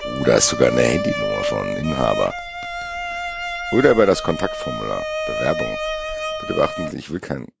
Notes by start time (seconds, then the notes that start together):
0.00 D5
1.83 D#5
2.29 F5
4.12 D#5